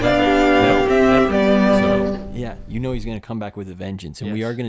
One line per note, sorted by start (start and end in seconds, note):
0.00 0.87 B3
0.00 0.86 D4
0.00 0.22 D5
0.00 0.88 F5
0.24 2.17 G4
0.86 1.29 C4
0.86 1.27 C4
0.86 1.31 E5
1.27 2.13 G3
1.27 2.16 B3
1.27 2.16 D5